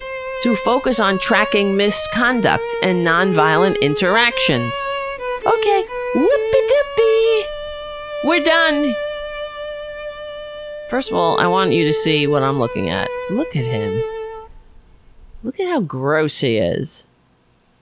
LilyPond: \new Staff \with { instrumentName = "violin" } { \time 4/4 \tempo 4 = 133 c''2 cis''2 | dis''4 ais'2 gis'4~ | gis'4 ais'8 c''8 cis''4. b'8 | a'4 b'4 a'4 cis''4 |
d''1~ | d''1~ | d''8 a'2.~ a'8 | b'2 a'2 | }